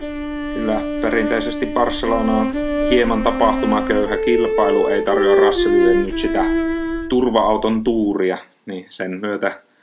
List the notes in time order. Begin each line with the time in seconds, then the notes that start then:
0.00 D4
2.02 C4
2.53 D4
3.01 C4
4.05 A4
5.07 G4
5.55 F4
6.10 E4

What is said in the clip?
Kyllä perinteisesti Barcelona on hieman tapahtumaköyhä kilpailu, ei tarjoa Russellille nyt sitä turva-auton tuuria, niin sen myötä